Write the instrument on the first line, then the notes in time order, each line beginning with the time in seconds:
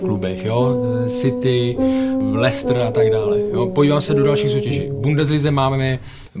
tuba
0.00 F#3
0.57 B3
1.77 C4
2.33 C#4
2.64 B3
2.93 A3
3.21 G#3
3.51 F#3
4.07 G#3
4.68 C#3